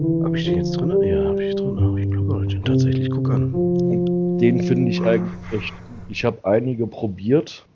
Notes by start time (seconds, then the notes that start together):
0.00 E3
0.46 F3
0.89 G3
1.76 G2
2.65 C3
3.53 F3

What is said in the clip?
Habe ich den jetzt drin? Ja, habe ich drin. Ich glaube, den tatsächlich. Guck an. Den finde ich eigentlich echt gut. Ich habe einige probiert.